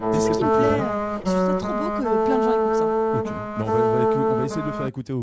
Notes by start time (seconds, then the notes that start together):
0.00 A2
0.40 A3
0.78 G#3
1.24 F#3
1.62 G#3
2.03 A3
3.24 G#3
3.65 A3
4.49 G#3